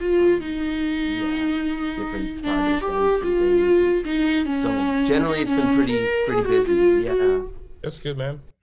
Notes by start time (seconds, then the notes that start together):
0.00 F4
0.40 D#4
2.43 D4
2.81 G4
3.23 F4
4.05 D#4
4.45 C#4
5.28 D#4
5.45 C#4
5.89 A#4
6.29 G#4
6.45 F#4
6.65 F4
7.07 F#4